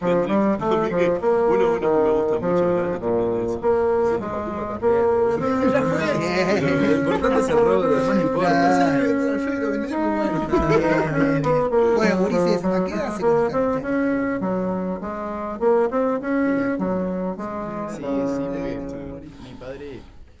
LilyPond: \new Staff \with { instrumentName = "bassoon" } { \time 4/4 \tempo 4 = 100 f8 g8 a8 f8 ais4 dis4 | f4 ais,4 ais4 gis4 | ais4 c'4 gis4 cis'4 | c'8 ais8 c'4 cis'2~ |
cis'8 dis'4 e'8 dis'8 cis'8 b8 ais8 | fis8 f8 fis8 gis8 ais8 c'8 cis'4 | fis4 gis4 ais8 c'8 cis'4 | fis4 gis4 cis2 | }